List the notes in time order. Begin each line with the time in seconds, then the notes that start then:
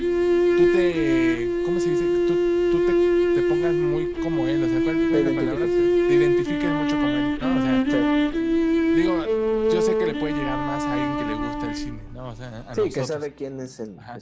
0.00 F4
0.94 E4
1.37 F4
4.16 E4
5.54 F4
6.45 D4
7.41 C4
7.85 D4
8.33 E4
9.24 A3
10.13 D4